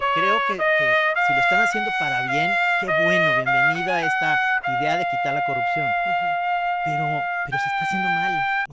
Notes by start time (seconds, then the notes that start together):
0.00 C#5
0.58 D#5
1.15 F5
1.72 F#5
2.28 F5
2.87 D#5
3.45 F5
3.74 F#5
3.88 G#5
4.02 F#5
4.63 F5
7.51 G5